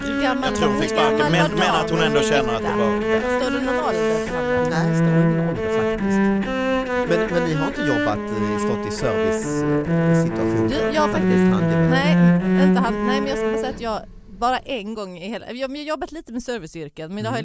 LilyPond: \new Staff \with { instrumentName = "cello" } { \time 4/4 \tempo 4 = 140 cis'4 gis4 a4 e8 gis8 | a2 gis4 a8 b8 | cis'8 b8 a4 b4 e4~ | e4 a4 g4 c'4 |
b8 a8 b8 cis'8 d'4 gis4~ | gis4 a4 d4 e4 | a,4 a8 gis8 fis4 e4 | f4 fis4 gis4 a4 | }